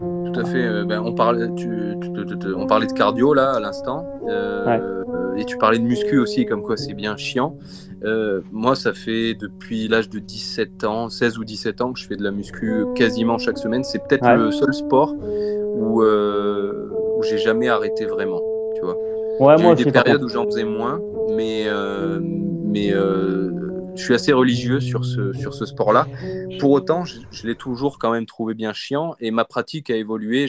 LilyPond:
\new Staff \with { instrumentName = "tuba" } { \time 4/4 \tempo 4 = 71 f2. c'4 | cis'4 ais4 b4 gis4 | cis4 fis2.~ | fis2. b4 |
cis'4 d'4 gis2 | a1 | gis4 a4 e4 f4 | fis4 b,4 cis4 fis4 | }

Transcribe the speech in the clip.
Tout à fait. Euh, ben, on, parlait, tu, on parlait de cardio là à l'instant. Euh, et tu parlais de muscu aussi, comme quoi c'est bien chiant. Euh, moi, ça fait depuis l'âge de 17 ans, 16 ou 17 ans que je fais de la muscu quasiment chaque semaine. C'est peut-être le seul sport où, où j'ai jamais arrêté vraiment. Tu vois. Ouais, J'ai eu des périodes où j'en faisais moins, mais, euh, mais euh, je suis assez religieux sur ce, sur ce sport-là. Pour autant, je, l'ai toujours quand même trouvé bien chiant et ma pratique a évolué.